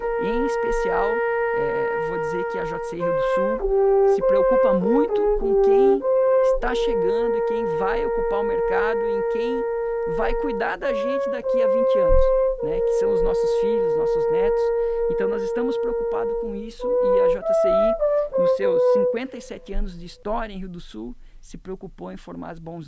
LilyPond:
\new Staff \with { instrumentName = "horn" } { \time 4/4 \tempo 4 = 100 ais'1~ | ais'4 c''4 g'4 c''4 | ais'8 gis'8 g'4 c''4 ais'4~ | ais'1~ |
ais'2 cis''4 c''4~ | c''4 ais'2.~ | ais'1 | b'4 e''4 d''8 c''8 b'4 | }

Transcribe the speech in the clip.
em especial, é, vou dizer que a JCI Rio do Sul se preocupa muito com quem está chegando e quem vai ocupar o mercado, em quem vai cuidar da gente daqui a 20 anos né, que são os nossos filhos, nossos netos. Então nós estamos preocupados com isso e a JCI, nos seus 57 anos de história em Rio do Sul, se preocupou em formar bons